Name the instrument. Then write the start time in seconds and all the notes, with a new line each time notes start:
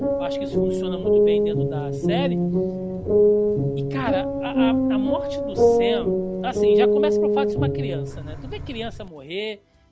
tuba
0.00 C#4
0.53 F#3
1.03 G#3
1.53 C#3
2.02 F3
2.53 F#3
3.08 G#3
3.56 C#3
4.06 C#4
4.54 C4
5.05 C#4
5.57 A#3
6.03 F#3
6.54 G#3
7.57 C#3